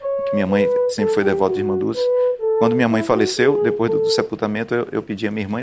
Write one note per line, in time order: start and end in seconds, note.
0.00 0.48 C#5
0.49 0.96 B4
0.97 1.21 A4
1.21 1.44 G4
1.45 1.93 F#4
1.94 2.39 B4
2.39 2.87 A4
2.88 3.12 E4
3.12 3.36 F#4
3.37 3.84 G#4
3.85 4.32 A4